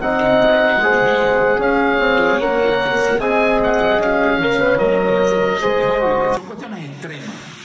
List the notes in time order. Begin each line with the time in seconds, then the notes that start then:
0.00 C4 D#4 D#5 F#5
0.76 G#3
0.82 G#4 C5
1.58 C#4 C#5 F5
1.99 C4
2.39 A#3 A#4 F#5
3.18 C4 G#4 D#5 G#5
3.63 F#5
3.98 C#4 F5
4.41 A#4 C#5
4.60 B4
4.78 F#3 A#4 D#5
5.61 G#3 G#4 C5
6.00 F#4